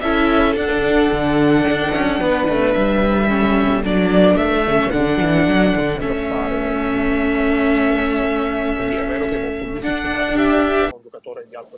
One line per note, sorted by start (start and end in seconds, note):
0.00 0.55 C#4
0.00 0.56 E4
0.00 2.19 A4
0.00 0.55 E5
0.55 1.10 D4
0.55 3.28 D4
0.55 2.72 F#5
1.11 1.66 D3
1.67 1.94 D4
1.94 2.20 C#4
2.19 2.47 B3
2.19 3.28 B4
2.48 2.75 A3
2.72 3.84 G3
2.72 3.81 E5
3.28 3.82 C#4
3.28 10.35 A4
3.84 4.34 F#3
3.84 4.66 D4
3.84 4.36 D5
4.34 4.89 A3
4.34 4.90 E5
4.67 4.92 C#4
4.90 5.19 D3
4.90 5.99 D4
4.90 5.99 F#5
5.20 5.47 E3
5.47 5.74 F#3
5.75 6.01 D3
5.99 9.82 A3
5.99 9.81 C#4
5.99 9.82 E5
9.82 10.91 D4
9.82 10.37 F#5
10.35 10.90 G4
10.35 10.91 E5